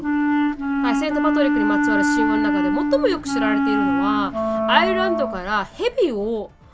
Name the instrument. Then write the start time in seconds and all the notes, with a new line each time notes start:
clarinet
0.00 D4
0.56 C#4
1.06 D4
3.24 C#4
4.31 A3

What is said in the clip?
うん。はい、セント・パトリックにまつわる神話の中で最もよく知られているのはアイルランドから蛇を